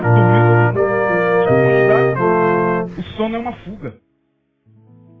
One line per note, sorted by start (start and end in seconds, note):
0.00 0.73 A#2
0.00 0.74 D4
0.00 0.71 F4
0.00 0.74 A#4
0.73 1.08 G3
0.73 2.16 A#3
0.73 1.46 A#4
0.73 1.45 D5
1.08 1.44 F3
1.45 2.16 C3
1.45 2.15 G4
1.45 2.15 D#5
2.15 2.87 F3
2.15 2.88 A3
2.15 2.87 F4
2.15 2.86 C5